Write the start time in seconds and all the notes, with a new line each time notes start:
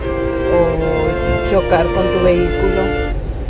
0.00 A#3 E4 G4 C5
0.78 A3 F4 C5 F5
1.54 A#3 A#4 D5
1.97 C4
2.32 D4 A4 F5